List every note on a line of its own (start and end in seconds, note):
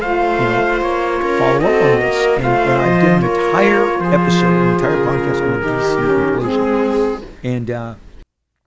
0.00 0.81 A3
0.00 1.60 F4
0.00 1.20 C5
0.00 0.80 F5
0.81 1.21 A#3
0.81 1.59 C#5
1.22 1.61 C#4
1.22 1.62 A#4
1.59 2.01 C4
1.59 2.39 F#4
1.59 2.01 A4
1.59 2.39 D#5
2.01 2.41 A#3
2.01 2.41 A#4
2.39 2.82 A3
2.39 5.59 F4
2.39 3.21 C5
2.39 2.79 F5
2.79 3.24 F3
2.79 3.19 D#5
3.21 3.99 A#3
3.21 4.01 A#4
3.21 4.00 C#5
3.99 4.79 F3
3.99 5.62 G#4
3.99 4.80 C5
4.83 5.61 C#3
4.83 6.43 A#4
5.61 6.41 D#3
5.61 6.01 D#4
5.61 6.40 G4
6.02 6.42 C#4
6.40 7.21 G#3
6.40 7.22 C4
6.40 7.20 G#4
6.40 7.23 G#4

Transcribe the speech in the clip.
you know, follow up on this. And and I did an entire episode, an entire podcast on the DC implosion, and uh,